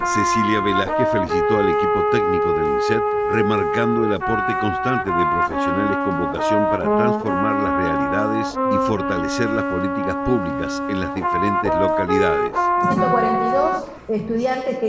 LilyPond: \new Staff \with { instrumentName = "trombone" } { \time 4/4 \tempo 4 = 139 f'2 dis'4 gis'4~ | gis'1~ | gis'4.~ gis'16 fis'2 f'16~ | f'8. cis'2 dis'4 gis16~ |
gis8. cis'2. c'16~ | c'8. cis'2.~ cis'16~ | cis'2 f'4 dis'4 | gis'4 f'4 fis'2 | }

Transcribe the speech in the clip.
Cecilia Velázquez felicitó al equipo técnico del INSET, remarcando el aporte constante de profesionales con vocación para transformar las realidades y fortalecer las políticas públicas en las diferentes localidades. 142 estudiantes que